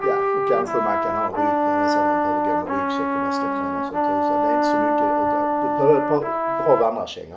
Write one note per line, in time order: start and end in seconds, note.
0.00 0.65 G4
0.66 1.31 E4
1.35 2.65 D4
2.67 3.92 C#4
3.92 6.20 D4
6.21 6.85 E4